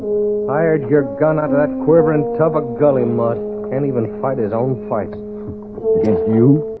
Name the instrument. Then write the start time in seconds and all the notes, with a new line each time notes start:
tuba
0.00 G#3
0.97 C#4
1.46 C4
1.96 A#3
2.90 G#3
5.80 A3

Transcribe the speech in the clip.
Hired your gun out of that quivering tub of gully mud. Can't even fight his own fights. Against you?